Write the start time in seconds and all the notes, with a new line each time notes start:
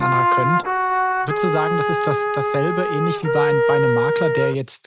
0.00 F4
0.64 F#4
1.28 G#4
3.24 A#4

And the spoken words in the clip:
anderer könnt. Würdest du sagen, das ist das, dasselbe, ähnlich wie bei, ein, bei einem Makler, der jetzt,